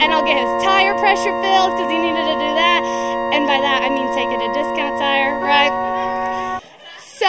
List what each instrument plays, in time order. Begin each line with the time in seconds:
0.00 tuba A#3, trombone F4, horn C#5, trumpet A#5
5.40 trombone F#4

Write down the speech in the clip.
and I'll get his tire pressure filled because he needed to do that. And by that, I mean take it a discount tire, right? So